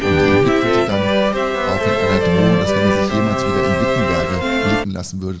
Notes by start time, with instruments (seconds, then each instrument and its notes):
0.00 cello B3, viola D4, violin G4 G5
0.43 cello C4, viola E4, violin E5
0.64 viola F4, violin A4
0.89 cello G3, viola G4, violin B4 D5
1.32 cello C4, violin C5 E5
1.54 cello B3
1.77 cello A3, viola A4
2.00 cello G3
2.20 cello F3, violin D5
2.64 cello G3, viola G4, violin B4
3.08 cello C3, violin C5 E5
4.00 cello C4
4.24 cello A#3
4.39 cello A3, viola C4, violin F5
4.63 viola D4